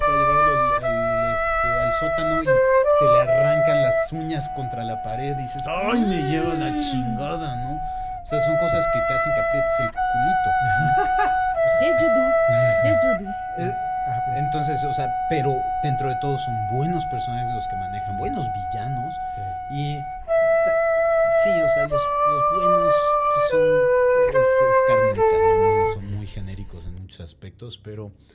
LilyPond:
\new Staff \with { instrumentName = "flute" } { \time 4/4 \tempo 4 = 74 d''4 e''2 c''8 d''8 | e''4 fis''2.~ | fis''2~ fis''16 e''4.~ e''16~ | e''16 fis''2 e''4.~ e''16~ |
e''16 fis''2.~ fis''8.~ | fis''1~ | fis''4 e''2 d''4~ | d''4 b'4 c''4 a'4 | }